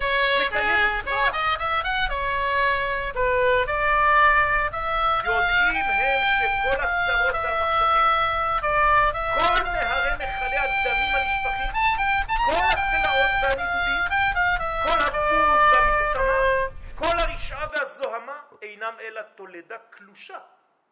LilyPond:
\new Staff \with { instrumentName = "oboe" } { \time 4/4 \tempo 4 = 115 cis''4 gis'4 cis''8 dis''8 e''8 fis''8 | cis''2 b'4 d''4~ | d''4 e''4 f''4 g''4~ | g''4 f''4 e''2~ |
e''8 d''4 e''4 f''4 g''8~ | g''2~ g''8 a''8 g''8 a''16 ais''16 | a''8 g''4. f''4 g''8 f''8 | e''4 d''2 c''4 | }